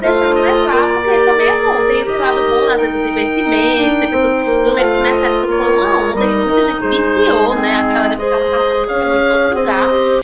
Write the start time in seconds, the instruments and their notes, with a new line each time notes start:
0.00 bassoon A3, clarinet F4, horn C5, oboe F5
0.35 oboe D#5
0.69 bassoon A#3, horn A#4, oboe D5
1.03 clarinet G4
1.37 clarinet G#4
2.03 bassoon D#3, clarinet G4, oboe D#5
2.75 clarinet D#4, oboe G5
3.43 bassoon D#4
3.76 bassoon D4
4.10 bassoon C4, horn C5
4.45 bassoon A#3
4.76 bassoon A3, clarinet F4, oboe F5
5.10 oboe D#5
5.45 bassoon A#3, horn A#4, oboe C#5
5.81 bassoon G#3
6.13 bassoon G3, clarinet D#4, oboe D#5
6.46 bassoon D#3
6.80 bassoon G#3, horn G#4, oboe C5
7.49 clarinet C4, horn D#4, oboe G#4
8.18 clarinet G#4, horn C5, oboe D#5
8.87 bassoon C#4, horn C#5, oboe F5
9.54 bassoon C4, horn C5, oboe D#5
9.89 clarinet G4